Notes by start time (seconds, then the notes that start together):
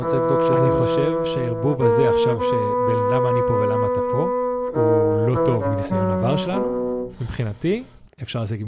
0.00 E3
1.79 A#3
2.37 B3
4.72 D#3
5.32 E3
5.58 C#3
5.89 F#3
6.49 B2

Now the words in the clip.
רוצה לבדוק שזה אני מה... חושב שהערבוב הזה עכשיו, שבין למה אני פה ולמה אתה פה, הוא לא טוב מניסיון עבר שלנו. מבחינתי, אפשר